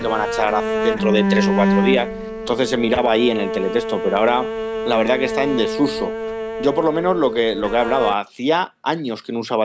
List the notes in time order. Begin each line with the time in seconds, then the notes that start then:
0.00 A#3
0.48 A3
0.98 G3
1.98 A3
7.65 A#3